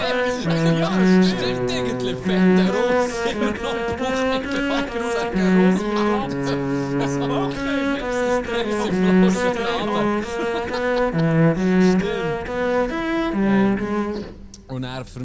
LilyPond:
\new Staff \with { instrumentName = "cello" } { \time 4/4 \tempo 4 = 135 b4 e4 fis4 b,4~ | b,4 fis4 b4 ais8 gis8 | ais4 c'4 cis'4 ais4 | fis4 gis4 cis2~ |
cis4 cis'4 b4 ais8 gis8 | fis4 b8 ais8 gis4 ais4 | b4 e4 fis4 ais4 | b4 e'4 g4 gis4 | }